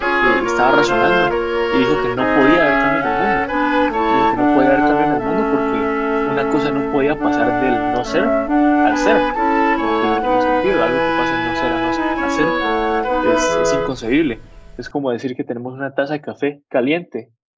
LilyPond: <<
  \new Staff \with { instrumentName = "flute" } { \time 4/4 \tempo 4 = 138 cis''2 f''4 cis''4~ | cis''4 dis''4 e''4 fis''4 | gis''4 a''4 fis''2 | e''1~ |
e''8 fis''2 e''4 fis''8~ | fis''8 gis''4 a''4 gis''8 fis''4~ | fis''8 gis''2.~ gis''8~ | gis''4 fis''4. e''4. | }
  \new Staff \with { instrumentName = "oboe" } { \time 4/4 gis'4 ais'4 c''4 ais'4~ | ais'4 gis'2 a'4 | b'4 cis''4 a'2~ | a'1~ |
a'1~ | a'8 b'4 a'4 cis''4 b'8~ | b'1 | cis''2 b'2 | }
  \new Staff \with { instrumentName = "clarinet" } { \time 4/4 f'1 | fis'4 dis'4 cis'2 | d'4 e'4 d'2 | cis'1~ |
cis'8 d'2 a4 d'8~ | d'4. e'2 dis'8~ | dis'8 e'2.~ e'8~ | e'2 dis'4 gis'4 | }
  \new Staff \with { instrumentName = "bassoon" } { \time 4/4 cis'8 c'8 ais4 a4 ais4~ | ais4 c'4 cis'2 | b4 a4 d'4 d4 | a1~ |
a8 d'2 cis'4 d'8~ | d'8 b4 cis'4 a4 b8~ | b8 e2 e'4 dis'8 | cis'8 b8 a4 b4 e4 | }
>>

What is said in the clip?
eh, estaba razonando y dijo que no podía haber cambio en el mundo. Dijo que no podía haber cambio en el mundo porque una cosa no podía pasar del no ser al ser, que no tiene ningún sentido. Algo que pasa de no ser a no es, es inconcebible. Es como decir que tenemos una taza de café caliente